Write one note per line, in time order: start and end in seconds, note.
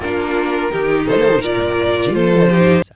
0.00 0.70 A#3
0.00 0.71 D4
0.00 0.71 F4
0.00 1.07 A#4
0.71 1.43 D#3
0.71 1.42 D#4
0.71 1.06 G4
1.06 1.39 A4
1.06 1.42 C5
1.39 2.14 A#2
1.39 2.50 F4
1.39 2.10 A#4
1.39 2.14 D5
2.14 2.82 F3
2.14 2.49 A4
2.14 2.82 C5
2.49 2.82 D#4
2.49 2.82 G4